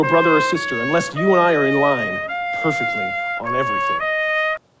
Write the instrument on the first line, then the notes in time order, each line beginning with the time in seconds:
trumpet
0.02 C5
0.54 C#5
1.15 D#5
2.28 F5
3.44 C#5
3.99 D#5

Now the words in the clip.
a brother or sister unless you and I are in line perfectly on everything.